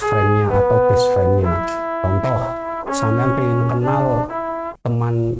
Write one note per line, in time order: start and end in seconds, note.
0.01 0.49 G#4
0.49 1.43 B3
1.43 2.86 E4
2.87 3.81 C#4
3.81 4.28 D4
4.28 4.76 E4